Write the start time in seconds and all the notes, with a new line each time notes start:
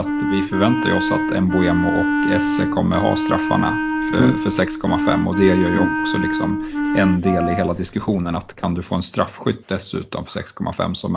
0.00 D4
0.48 D#4
1.45 D4
2.88 D#4
4.80 D4
5.28 D#4
6.70 D4
7.21 A#3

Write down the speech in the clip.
att vi förväntar oss att Mbuemo och Esse kommer ha straffarna för, mm. för 6,5 och det gör ju mm. också liksom en del i hela diskussionen att kan du få en straffskytt dessutom för 6,5 som